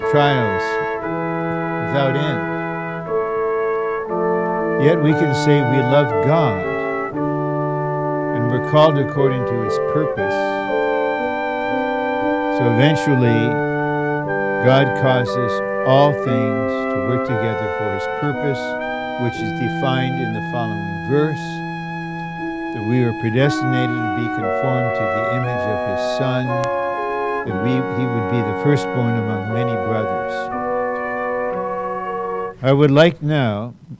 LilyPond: <<
  \new Staff \with { instrumentName = "trumpet" } { \time 4/4 \tempo 4 = 59 cis''4 b'2 cis''4 | d''4 fis''4 e''4 d''4~ | d''2 g''2~ | g''4 fis''4 g''4 d''4 |
e''4 fis''4. g''4. | gis''2. fis''4 | e''4 gis''2 fis''4~ | fis''2 d''4 cis''4 | }
  \new Staff \with { instrumentName = "horn" } { \time 4/4 a'4 gis'2 a'4~ | a'2~ a'8 g'8 fis'4~ | fis'4 b'8 c''8 d''8 c''8 b'4~ | b'4 a'4 b'2 |
c''2 b'2~ | b'1 | cis''4 dis''4 cis''8 gis'8 ais'4~ | ais'4 cis''4 b'4. ais'8 | }
  \new Staff \with { instrumentName = "trombone" } { \time 4/4 e'1 | a4 d'4. cis'8 d'4~ | d'4 g'4 d'2~ | d'2. g'4~ |
g'4 a'4 dis'4 e'4~ | e'2. fis'4~ | fis'2 f'4 cis'4~ | cis'4 fis'2. | }
  \new Staff \with { instrumentName = "tuba" } { \time 4/4 a4 e2 a4 | f8 e8 d4 a4 d4~ | d4 g8 a8 g8 a8 b8 c'8 | d'4 d4 g2 |
c'4 a4 b4 e4~ | e2 e'4 dis'4 | ais4 b4 cis'4 fis4~ | fis4 ais4 b4 fis4 | }
>>